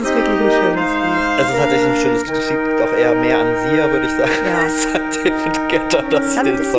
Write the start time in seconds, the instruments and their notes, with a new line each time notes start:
0.00 bassoon C4, clarinet D#4, trumpet G4, violin D#5
0.38 bassoon A#3
0.74 bassoon G#3, trumpet C5, violin F5
1.50 bassoon A#3, clarinet D4, trumpet A#4
2.25 bassoon D#3, clarinet D#4, violin G5
5.26 bassoon D#4
6.00 bassoon C#4
6.41 trumpet G4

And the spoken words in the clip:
ist wirklich ein schönes Lied. Es ist tatsächlich ein schönes Lied. Das liegt auch eher mehr an Sia, würde ich sagen, Ja. als an David Guetta, dass Damit den ist sie